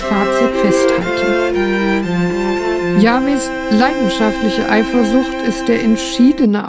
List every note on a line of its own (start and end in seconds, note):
0.00 0.75 C4
0.00 0.52 G4
0.00 0.51 C5
0.00 0.51 E5
0.52 1.03 E4
0.52 1.01 G4
0.52 1.01 C5
0.75 1.01 A#3
1.01 1.53 A3
1.01 1.80 F4
1.01 1.52 C5
1.01 1.52 F5
1.52 2.04 G3
1.52 2.03 A#4
1.52 2.02 G5
1.80 2.03 E4
2.02 2.29 F3
2.02 3.05 F4
2.02 6.45 C5
2.02 3.03 A5
2.32 2.57 G3
2.57 2.81 A3
2.81 3.06 F3
3.06 6.45 C4
3.06 6.45 E4
3.06 6.45 G5